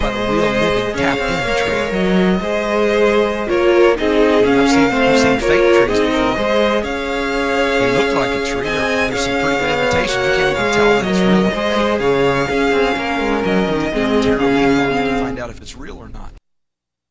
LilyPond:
<<
  \new Staff \with { instrumentName = "violin" } { \time 4/4 \tempo 4 = 125 dis''2 f''2 | dis''2.~ dis''16 cis''8.~ | cis''16 dis''4 f''2 cis''8.~ | cis''16 dis''2 f''4.~ f''16~ |
f''2 gis''4 f''4~ | f''4 fis''4 f''4 dis''4~ | dis''4 f''2. | dis''2 f''2 | }
  \new Staff \with { instrumentName = "violin" } { \time 4/4 c''2 cis''2~ | cis''4 c''2~ c''16 ais'8.~ | ais'16 gis'4. ais'8 c''4 ais'8.~ | ais'16 gis'8 ais'8 c''4 cis''4.~ cis''16~ |
cis''2 dis''4 cis''4~ | cis''1 | c''4 cis''4 gis'4 ais'4~ | ais'4 gis'2. | }
  \new Staff \with { instrumentName = "viola" } { \time 4/4 gis'2. ais'4~ | ais'4 gis'2~ gis'16 f'8.~ | f'16 dis'4 cis'4 c'4 f'8.~ | f'16 dis'4 gis'2~ gis'8.~ |
gis'1~ | gis'4 fis'4 gis'4 ais'4 | gis'2 cis'2~ | cis'4 c'4 cis'4 c'4 | }
  \new Staff \with { instrumentName = "cello" } { \time 4/4 gis2 cis'8 c'8 ais8 gis8 | fis4 gis2~ gis16 ais8.~ | ais16 c'4 cis'4 a4 ais8.~ | ais16 c'4 gis4 cis'4.~ cis'16~ |
cis'2 c'4 cis'4 | b4 ais4 gis4 fis4 | gis4 cis4 cis'8 c'8 ais8 gis8 | fis8 dis8 gis4 cis2 | }
>>